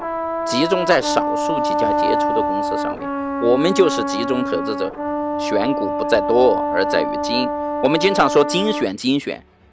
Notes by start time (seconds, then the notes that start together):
0.00 E4
0.99 D4
2.96 C#4
4.93 D4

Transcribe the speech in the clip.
集中在少数几家杰出的公司上面，我们就是集中投资者。选股不在多，而在于精。我们经常说精选精选，